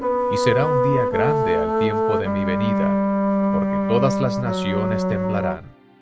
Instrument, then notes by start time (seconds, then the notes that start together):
bassoon
0.00 B3
1.11 A3
2.23 G3
4.44 F#3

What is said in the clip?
Y será un día grande al tiempo de mi venida, porque todas las naciones temblarán.